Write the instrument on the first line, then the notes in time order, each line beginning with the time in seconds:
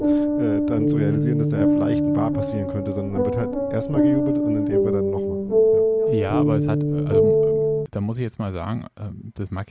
tuba
0.00 D4
0.77 D3
1.56 D4
2.32 C#4
3.14 B3
3.52 C#4
3.94 D4
4.69 G3
5.49 A3
6.30 D3
7.09 A3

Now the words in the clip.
äh, dann zu realisieren, dass da ja vielleicht ein Bar passieren könnte, sondern dann wird halt erstmal gejubelt und in dem Fall dann nochmal. Ja. Ja, aber es hat, also ähm, da muss ich jetzt mal sagen, ähm, das mag